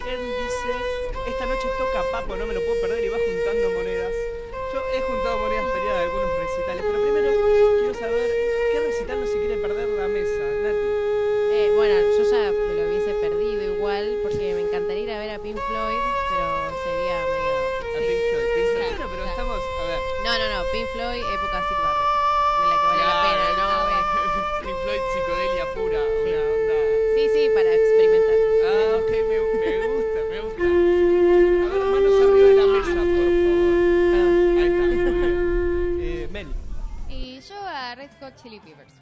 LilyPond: \new Staff \with { instrumentName = "viola" } { \time 4/4 \tempo 4 = 53 b'4 c''4 ais'2 | c''2 gis'4 ais'4 | gis'1~ | gis'4.~ gis'16 cis''4 c''4 ais'16~ |
ais'8. c''2 d''4~ d''16~ | d''4.~ d''16 c''4 a'4~ a'16~ | a'2. f'4 | g'4 f'2. | }